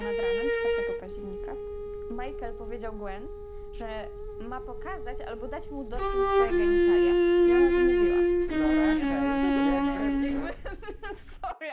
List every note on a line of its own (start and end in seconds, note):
0.00 1.00 A#4
1.00 5.98 G#4
5.98 6.48 G4
6.49 8.49 F4
8.50 9.00 D#4
9.00 10.50 C#4